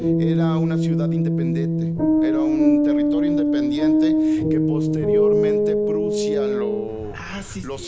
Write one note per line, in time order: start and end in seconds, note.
0.00 1.97 E3
1.98 2.57 D#4
2.57 3.77 D4
3.77 4.38 D#4
4.40 5.01 D#3
5.01 6.83 G#3